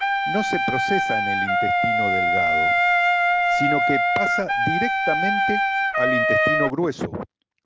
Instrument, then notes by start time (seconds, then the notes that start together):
trumpet
0.00 G5
1.47 F5
4.47 G5
5.93 D#5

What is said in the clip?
no se procesa en el intestino delgado, sino que pasa directamente al intestino grueso,